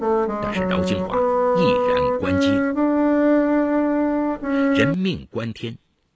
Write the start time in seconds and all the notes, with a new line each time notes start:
0.00 A3
0.27 G#3
0.54 F#3
1.09 B3
2.20 C#4
2.74 D4
4.41 C#4